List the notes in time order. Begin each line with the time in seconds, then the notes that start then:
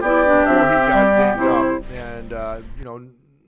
0.00 B3 E4 G4 D5
0.25 D4
0.45 C4 E5
0.67 C4
0.92 G3 D5
1.13 B3
1.35 C3 E4 C5